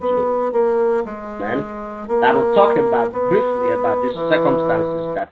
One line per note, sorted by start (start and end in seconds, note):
0.00 0.52 B3
0.52 1.03 A#3
1.04 2.07 G#3
2.07 3.10 A#3
3.12 4.14 B3
4.14 5.17 E3